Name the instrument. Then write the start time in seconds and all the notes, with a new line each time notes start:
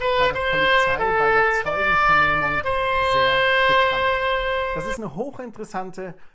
oboe
0.00 B4
0.34 C5
0.98 A4
1.65 D5
2.64 C5